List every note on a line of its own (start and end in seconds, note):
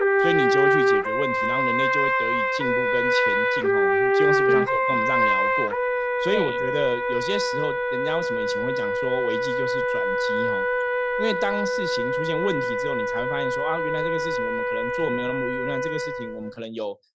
0.00 1.03 G4
1.04 2.59 C5
2.59 3.63 B4
3.63 4.66 G4
4.66 5.69 C5
5.71 16.56 B4